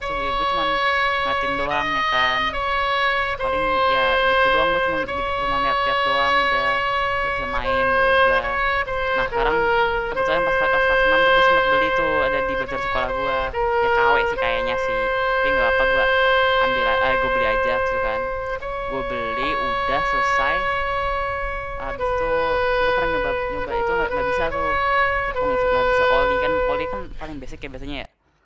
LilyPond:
\new Staff \with { instrumentName = "oboe" } { \time 4/4 \tempo 4 = 71 cis''2 dis''4 cis''4 | c''2 cis''2~ | cis''4 c''4 cis''8 c''8 ais'4 | c''2. cis''8 c''8 |
ais'4 c''2.~ | c''2 cis''2~ | cis''2 b'2 | ais'8 b'8 cis''4 b'2 | }